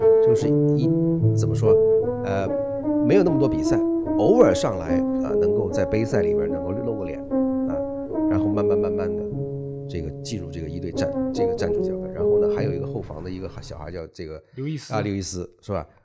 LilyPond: \new Staff \with { instrumentName = "tuba" } { \time 4/4 \tempo 4 = 148 a4 d4 e4 a,4 | a4 b4 cis'4 d'4 | dis'4 e'4 dis'4 cis'4 | c'4 gis4 cis'4 gis4 |
cis'2 c'4 cis'4 | dis'4 gis2 cis4~ | cis2. cis'8 c'8 | ais8 gis8 fis4 gis4 cis4 | }